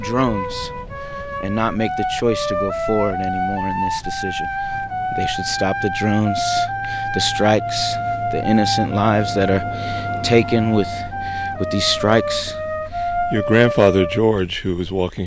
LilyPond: \new Staff \with { instrumentName = "flute" } { \time 4/4 \tempo 4 = 135 b'2 cis''2 | fis''4 d''4 e''4 fis''4 | a''4 g''2 fis''4 | g''2 f''4 g''4~ |
g''4 f''2 g''4 | f''1~ | f''4 g''4 dis''4 d''4 | dis''4 f''4 d''2 | }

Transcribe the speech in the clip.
drones and not make the choice to go forward anymore in this decision. They should stop the drones, the strikes, the innocent lives that are taken with with these strikes. Your grandfather, George, who was walking